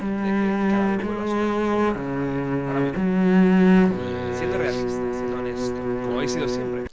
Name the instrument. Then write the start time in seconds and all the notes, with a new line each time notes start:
cello
0.00 G3
1.02 G#3
1.95 C#3
2.96 F#3
3.91 B2